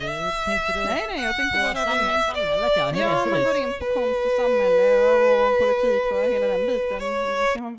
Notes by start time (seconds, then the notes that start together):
0.00 E5
1.17 F#5
1.75 E5
2.34 D5
2.93 C#5
3.80 B4
6.99 C#5